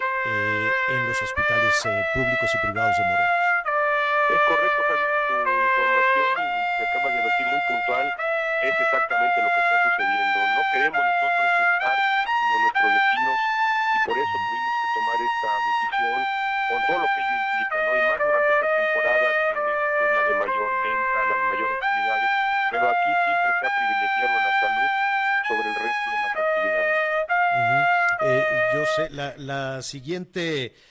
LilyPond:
\new Staff \with { instrumentName = "trumpet" } { \time 4/4 \tempo 4 = 66 c''4. d''8 e''4 f''4 | d''2 c''4 f''4~ | f''4 e''4 f''4 g''4 | f''4 g''8 ais''8 g''8 a''4 ais''8~ |
ais''4. g''2 dis''8 | d''8 dis''4 d''4 c''4. | g''4 f''4 g''2 | gis''4 dis''4 f''4 dis''4 | }